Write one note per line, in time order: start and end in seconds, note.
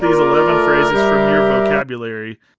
0.00 0.46 A#3
0.00 0.90 F4
0.00 1.82 A#4
0.00 0.91 D5
0.46 0.91 A3
0.90 1.82 G3
0.90 1.81 G4
0.90 1.82 E5